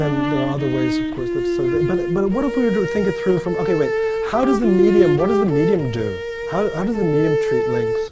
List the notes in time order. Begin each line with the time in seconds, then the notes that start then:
0.00 D4
0.58 D#4
1.17 F4
2.31 A#4
3.45 A4
4.32 G4
4.62 F4
5.18 G4
5.49 A4
5.79 A#4
6.93 A4